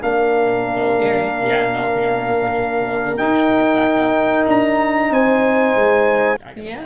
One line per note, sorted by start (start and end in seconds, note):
0.00 3.18 A#3
0.00 3.18 D4
0.00 5.11 A#4
0.00 3.17 F5
3.17 4.45 D#4
3.17 6.36 D#4
3.17 4.45 G5
4.47 5.10 D4
4.47 5.12 A#5
5.10 5.74 C4
5.10 6.36 C5
5.10 6.36 G#5
5.74 6.36 G#3